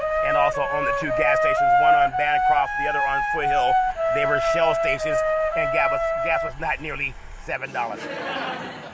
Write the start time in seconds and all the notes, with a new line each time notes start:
0.00 D#5
0.52 C#5
1.06 D#5
1.56 F5
2.11 F#5
2.61 G#5
3.40 F#5
3.95 E5
4.98 D#5
5.50 E5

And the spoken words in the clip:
and also owned the two gas stations, one on Bancroft, the other on Foothill. They were Shell stations, and gas was, gas was not nearly $7.